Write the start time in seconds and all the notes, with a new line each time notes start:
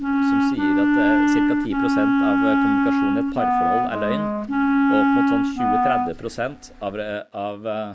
0.00 C#4
0.55 D4
1.69 C#4
3.34 B3
3.88 G#3
4.48 C#4
5.54 B3